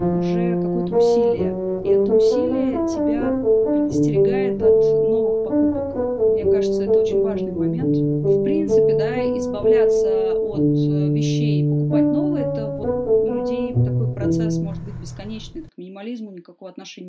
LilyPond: \new Staff \with { instrumentName = "tuba" } { \time 4/4 \tempo 4 = 131 f2 ais4 fis4 | g8 a8 b8 c'8 e'8 d'8 c'8 a8 | d'8 d8 g4 a2 | d'8 cis'8 b8 a8 g4 a8 g8 |
fis8 e8 d4 g4 a4 | b4 a2 d4~ | d2 d'4 cis'4 | b8 a8 b4 b,4 e4 | }